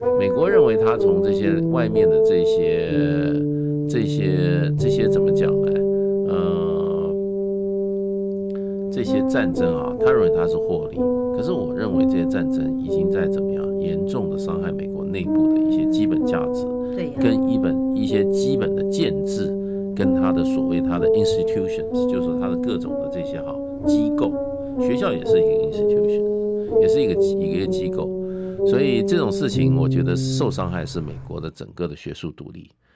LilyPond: \new Staff \with { instrumentName = "tuba" } { \time 4/4 \tempo 4 = 63 b8 a8 g8 e8 a4 d4~ | d4 g2.~ | g4. c'8 b8 a4 b8~ | b8 c'4 g2~ g8 |
dis'4 b4 c'4 g4~ | g4 c'4 a4 b4 | cis'4 d'8 cis'8 b8 a8 gis4 | a8 g8 fis4 g4 c4 | }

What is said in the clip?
美国认为他从这些外面的这些、这些、这些怎么讲呢？呃，这些战争啊，他认为他是获利。可是我认为这些战争已经在怎么样严重的伤害美国内部的一些基本价值，对呀，跟一本一些基本的建制，跟他的所谓他的 institutions，就是他的各种的这些哈机构，学校也是一个 institution，也是一个一个机构。所以这种事情，我觉得受伤害是美国的整个的学术独立，